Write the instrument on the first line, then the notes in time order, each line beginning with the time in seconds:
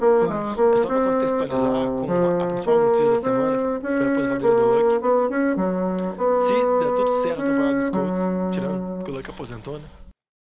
bassoon
0.00 A#3
0.28 G#3
0.56 A#3
0.88 C4
1.48 C3
2.06 F3
2.65 A#3
3.21 C4
3.82 C#4
4.42 A#3
5.01 B3
5.29 C#4
5.56 F#3
6.17 B3
7.36 C#4
7.92 F#3